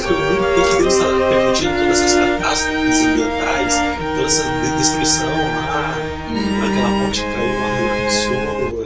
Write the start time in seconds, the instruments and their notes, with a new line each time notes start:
0.00 cello A#3, viola G4, violin C#5 G5
0.42 violin F5
0.82 cello C4, violin C5 D#5
1.58 cello D4, viola F4, violin A#4 F5
2.39 cello D#4, viola D#4, violin G5
3.18 cello A#3, violin F5
3.56 viola D4
3.99 cello D#3, viola D#4, violin G5
6.33 cello G3, violin A#5
7.13 cello G#3, violin C5 G#5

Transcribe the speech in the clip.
criou o mundo, por que, que Deus está permitindo todas essas catástrofes ambientais, toda essa de- destruição lá, aquela ponte que caiu lá no Rio Grande do Sul?